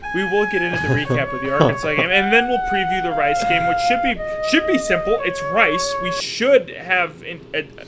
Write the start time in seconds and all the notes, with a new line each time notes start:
0.02 G#5
1.03 C#5
2.08 F#5
3.09 F5
4.15 D#5
5.18 C#5